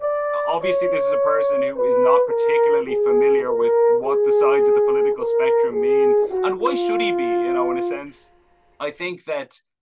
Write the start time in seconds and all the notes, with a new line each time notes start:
0.00 D5
0.60 C#5
1.76 B4
2.28 A#4
2.87 G#4
3.46 A#4
4.02 G#4
5.18 A#4
5.71 G#4
6.30 F#4
6.59 F4